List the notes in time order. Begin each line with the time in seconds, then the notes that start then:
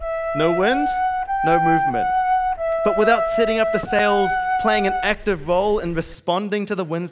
0.00 E5
0.60 F#5
1.26 G5
1.90 F#5
2.56 E5
3.84 F#5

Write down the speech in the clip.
No wind, no movement. But without setting up the sails, playing an active role in responding to the wind's